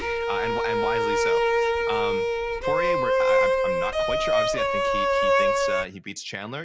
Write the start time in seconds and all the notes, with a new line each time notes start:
0.00 A#4
2.61 C5
3.92 D#5
4.56 C#5